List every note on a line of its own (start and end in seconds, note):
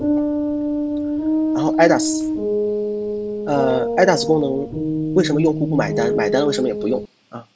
0.00 1.18 D4
1.18 2.35 D#4
2.35 3.52 G#3
3.52 4.70 A#3
4.72 5.86 D#3
5.86 7.04 G#3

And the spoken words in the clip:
然后 ADAS，呃，ADAS 功能 为什么用户不买单？买单为什么也不用啊？